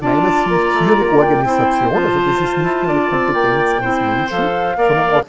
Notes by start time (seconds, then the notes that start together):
0.00 D4 F4 D5 A5
0.48 A#3 A#5
0.73 A3
0.98 A#3
1.20 G5
1.43 C4 E4 C5
1.91 F3 F4 A5
2.40 F4
2.63 E4
2.87 D4 D5
3.10 C4
3.33 A#3 G5
3.81 C4 E4 C5
4.28 F3 A4 F5
4.76 A#3 A#4 D5